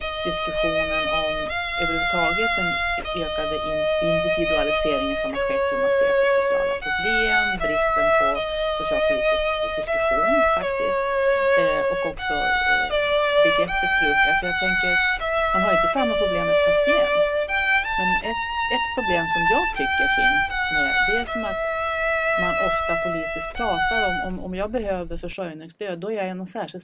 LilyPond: \new Staff \with { instrumentName = "violin" } { \time 4/4 \tempo 4 = 79 dis''2 f''2 | dis''2. cis''4~ | cis''4 fis''4 e''4 dis''4~ | dis''4 e''4 cis''2 |
fis''4 d''4 g''4 fis''4 | e''4 d''2 g''8 a''8 | ais''4 a''4 g''4 fis''4 | e''2. fis''4 | }